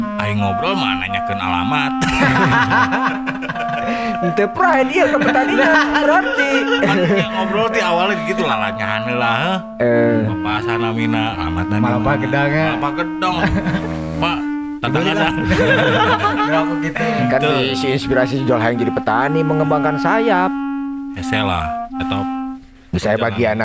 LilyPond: \new Staff \with { instrumentName = "clarinet" } { \time 4/4 \tempo 4 = 85 gis8 ais8 c'8 ais8 c'2~ | c'4 ais4. c'8 d'4~ | d'4 cis'4 a2~ | a2 d'8 dis'8 f'8 d'8 |
dis'1 | d'4 dis'2 d'4 | ais4 c'8 cis'8 dis'8 c'8 cis'4~ | cis'2 c'8 ais8 c'4 | }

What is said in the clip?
Aing ngobrol mah nanyakeun alamat. Teu pride ieu ka petanina berarti. kan ya ngobrol ti awalnya gitu lah nyahan lah. Eh, Bapak sana mina alamat dan Malah Pak Gedang ya. Malah Pak Gedang. Pak, sana. Udah aku gitu kan diisi inspirasi jual hayang jadi petani mengembangkan sayap. Hese lah atau Di saya bagian